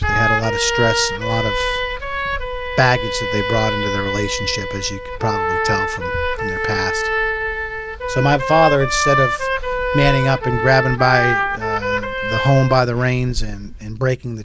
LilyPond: \new Staff \with { instrumentName = "oboe" } { \time 4/4 \tempo 4 = 150 gis'4 ais'2 b'4~ | b'4 cis''4 b'2~ | b'1~ | b'4 a'2 b'4 |
a'1 | b'4 c''4 d''4. c''8 | b'2 a'4. g'8~ | g'4 a'8 b'8 c''2 | }